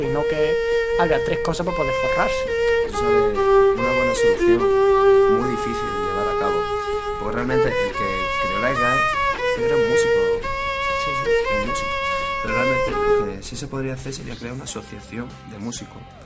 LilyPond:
\new Staff \with { instrumentName = "viola" } { \time 4/4 \tempo 4 = 144 ais'1 | c''2 ais'4 gis'4 | g'4 c''4 ais'8 f'8 g'4~ | g'4 gis'2.~ |
gis'2 a'8 b'8 cis''4~ | cis''4 dis''4 cis''8 b'8 ais'4~ | ais'4 cis''2 ais'8 c''8 | cis''2 c''4 gis'4 | }